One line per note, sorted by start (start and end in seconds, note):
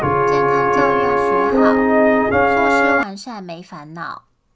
0.00 0.75 C#3
0.00 1.53 F4
0.00 3.03 G#4
0.00 1.54 C#5
0.75 1.51 C#4
1.51 2.27 C4
1.51 2.30 D#4
1.51 2.31 D#5
2.30 3.03 C#4
2.30 3.03 F5